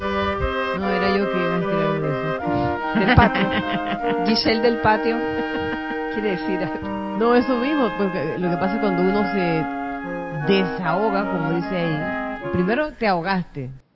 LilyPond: <<
  \new Staff \with { instrumentName = "flute" } { \time 4/4 \tempo 4 = 150 d''4 dis''4 f''4 dis''4 | d''4 dis''4 f''4 g''4~ | g''4 f''2 g''4~ | g''1~ |
g''4 ais''4 gis''2~ | gis''4 f''2.~ | f''4 gis''2 f''4 | dis''8 f''16 fis''16 dis''8 cis''8 dis''4 cis''4 | }
  \new Staff \with { instrumentName = "oboe" } { \time 4/4 b'4 c''4 d''4 c''4 | b'4 c''4 ais'2 | c''2 ais'2~ | ais'1~ |
ais'2 c''2~ | c''4 gis'2.~ | gis'2 fis'4 f'4 | ais'4 gis'2. | }
  \new Staff \with { instrumentName = "clarinet" } { \time 4/4 g'2 gis'4 g'4~ | g'2 f'4 dis'4~ | dis'2 d'4 dis'4~ | dis'1~ |
dis'1~ | dis'4 cis'2.~ | cis'2 c'4 cis'4~ | cis'4. c'16 ais16 c'4 f'4 | }
  \new Staff \with { instrumentName = "bassoon" } { \time 4/4 g4 c'4 b4 c'4 | g4 c'4 d'4 dis'4 | c'4 gis4 ais4 dis4~ | dis1 |
dis'4 g4 gis2~ | gis4 cis2.~ | cis4 f4 dis4 cis4 | fis4 gis2 cis4 | }
>>